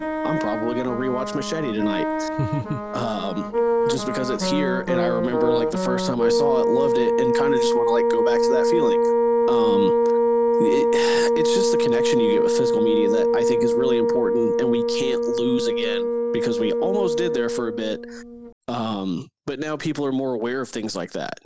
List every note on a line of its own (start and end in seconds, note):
0.00 0.86 D#4
0.87 1.75 G#3
1.76 2.63 D#4
2.63 3.51 G#3
3.52 3.96 A#3
3.96 4.39 G#3
4.39 4.83 F#3
4.86 5.30 F3
5.30 5.72 D#3
5.72 6.16 F#3
6.16 18.52 A#3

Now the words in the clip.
I'm probably gonna rewatch Machete tonight um, just because it's here and I remember like the first time I saw it, loved it, and kind of just want to like go back to that feeling. Um, it, it's just the connection you get with physical media that I think is really important, and we can't lose again because we almost did there for a bit. Um, but now people are more aware of things like that.